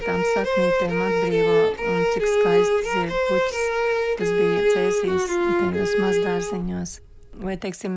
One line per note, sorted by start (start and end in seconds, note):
0.00 0.44 A#4
0.44 0.88 C5
0.89 1.30 A#4
1.30 1.74 A4
1.77 2.19 A#4
2.19 2.84 G#4
2.84 3.06 A#4
3.08 3.51 C5
3.51 4.17 A#4
4.19 5.06 G#4
5.06 5.28 F#4
5.28 5.72 F4
5.73 6.61 G#4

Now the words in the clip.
tām saknītēm atbrīvo un cik skaisti zied puķis. Tas bija cēsīs tajos mazdārziņos. Vai, teiksim,